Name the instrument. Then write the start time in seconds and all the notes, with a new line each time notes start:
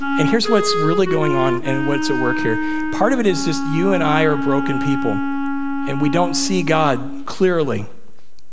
clarinet
0.00 C#4
0.42 G#4
1.03 F#4
1.19 F4
1.62 D#4
3.24 C#4